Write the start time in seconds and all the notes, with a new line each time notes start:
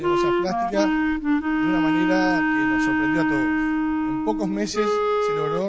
0.00 F4
0.47 A#3
0.72 D#4
1.20 D4
1.40 D#4
4.73 G#4